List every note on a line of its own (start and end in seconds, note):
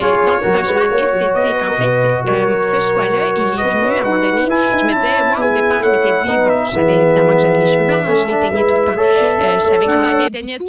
0.00 0.42 C#4
0.00 0.42 F4
0.00 0.42 G#4
0.00 1.34 C#5
0.42 0.67 F#3
0.42 4.45 F#4
0.42 0.64 A#4
0.65 0.90 G#3
0.65 0.88 B4
0.90 1.12 A#3
0.90 1.54 C#5
1.12 1.34 F#3
1.34 1.77 B3
1.34 2.23 D#5
1.54 1.65 B4
1.68 1.79 A#4
1.77 2.22 B2
1.77 2.24 B4
2.24 3.58 F#3
2.24 3.58 A#4
2.24 3.57 C#5
3.57 4.92 B4
3.57 3.91 D#5
3.63 3.81 B3
3.81 4.03 C#4
3.91 4.02 E5
4.03 4.45 D#4
4.03 4.48 F#5
4.45 4.68 E4
4.45 6.27 E4
4.45 4.91 G#5
4.71 4.92 D#4
4.91 5.36 C#4
4.91 5.37 C#5
4.91 5.36 A5
5.36 5.79 B3
5.36 5.82 G#4
5.36 5.82 G#5
5.79 6.24 A3
5.79 6.24 C#5
5.79 6.49 F#5
6.24 6.72 B3
6.24 6.72 D#4
6.24 6.69 B4
6.49 9.84 E5
6.72 8.05 E3
6.72 8.05 B3
6.72 8.05 G#4
8.05 8.50 A3
8.05 8.27 C#4
8.05 8.49 A4
8.30 8.52 D4
8.50 8.96 G#3
8.50 8.96 E4
8.50 8.95 B4
8.95 9.18 A3
8.95 10.28 A4
8.95 9.14 C#5
9.14 9.37 B3
9.14 9.36 D5
9.37 9.60 C#4
9.37 9.64 E5
9.64 9.85 A3
9.64 9.82 C#5
9.82 10.28 D4
9.82 10.04 D5
9.82 10.28 F#5
10.08 10.28 C#5